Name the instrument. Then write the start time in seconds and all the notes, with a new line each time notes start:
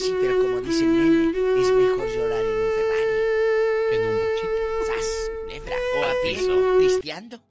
viola
0.00 F#4
0.67 E4
1.33 F#4
1.98 A4
5.66 B4
6.35 F#4